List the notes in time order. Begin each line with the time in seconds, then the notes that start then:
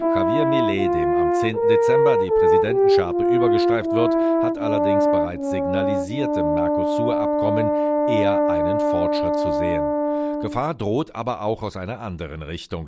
0.00 E4
0.76 F4
1.53 A#4
2.27 A4
2.66 G4
3.04 F4
3.79 E4
4.54 D4
5.31 C#4
6.07 D4